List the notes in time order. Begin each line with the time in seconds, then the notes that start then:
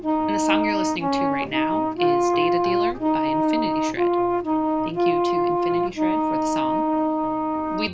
0.00 D#4
0.97 C#4
1.48 D#4
1.94 F4
2.97 D#4
3.93 F4
4.42 D#4
4.91 F4
5.93 D#4